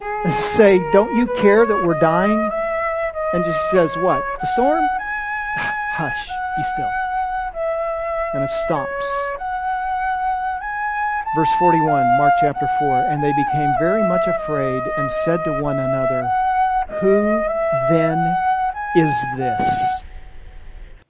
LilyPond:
\new Staff \with { instrumentName = "flute" } { \time 4/4 \tempo 4 = 96 gis'4 ais'4 b'8 cis''8 dis''4 | e''4 dis''4 cis''4 fis''4 | gis''2 fis''2 | e''2 cis''4 fis''4~ |
fis''4 gis''4 a''4 f''4 | fis''4 gis''8 fis''8 e''4 dis''4~ | dis''4 e''4 fis''4 dis''4 | e''4 fis''4 gis''4 fis''4 | }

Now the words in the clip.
and say, Don't you care that we're dying? And he says, What? The storm? Hush, be still. And it stops. Verse 41, Mark chapter 4. And they became very much afraid and said to one another, Who then is this?